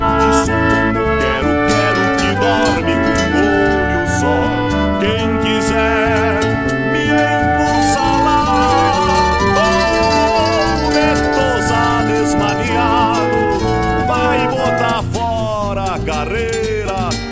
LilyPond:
<<
  \new Staff \with { instrumentName = "flute" } { \time 4/4 \tempo 4 = 128 a'4 e''2 fis''4~ | fis''4 g''4 e''4 fis''4~ | fis''2 e''2~ | e''2. fis''4~ |
fis''8 g''8 a''4 g''4 a''4 | b''16 g''16 a''16 b''16 a''4. g''8 fis''4~ | fis''2. a''4 | gis''4 fis''2 e''4 | }
  \new Staff \with { instrumentName = "oboe" } { \time 4/4 e'4 a'4 cis''4 d''4~ | d''4 b'4 a'2~ | a'4 b'2 a'4~ | a'1~ |
a'2 b'8 cis''8 d''4~ | d''2 cis''4 a'4~ | a'1 | gis'4 cis''4 b'8 a'8 gis'4 | }
  \new Staff \with { instrumentName = "clarinet" } { \time 4/4 cis'4 e'4 a'2~ | a'4 d'4 e'4 d'4~ | d'2. cis'4~ | cis'2. d'4~ |
d'4 e'4 d'8 e'8 fis'4 | g'8 fis'8 e'8 d'8 e'4 d'4~ | d'2. e'4~ | e'2 dis'4 b4 | }
  \new Staff \with { instrumentName = "bassoon" } { \time 4/4 a4 cis'4 a4 d'4 | cis'4 b4 cis'4 d'4~ | d'4 b4 g4 a4~ | a2. d'4~ |
d'4 cis'4 b4 fis4 | g4 a2 d4~ | d2 d'4 cis'4 | b4 a4 b4 e4 | }
>>